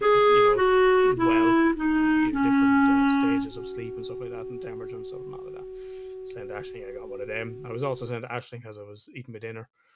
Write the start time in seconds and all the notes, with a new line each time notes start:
0.01 G#4
0.56 F#4
1.16 E4
1.76 D#4
2.31 C#4
3.46 F#4